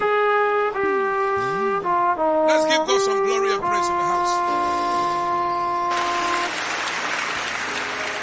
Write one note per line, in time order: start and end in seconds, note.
0.00 0.72 G#4
0.74 1.82 G4
1.82 2.17 F4
2.17 2.87 D#4
2.87 3.59 G4
3.61 6.50 F4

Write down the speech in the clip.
Let's give God some glory and praise in the house.